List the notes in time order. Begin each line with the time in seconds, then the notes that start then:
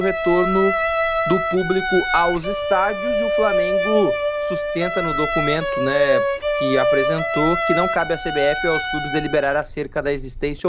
0.00 E5
1.56 F#5
2.43 D5
4.79 E5
5.59 C#5
6.41 D5
7.17 E5
7.99 F#5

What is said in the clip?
retorno do público aos estádios e o Flamengo sustenta no documento, né, que apresentou que não cabe à CBF ou aos clubes deliberar acerca da existência